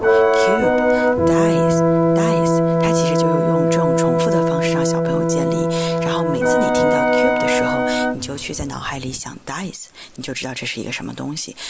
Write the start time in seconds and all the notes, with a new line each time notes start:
0.00 A3 E4 C#5 F#5
0.58 B3 D#4 B4
1.16 E3 E4 G#5
6.39 B3 D#4 F#5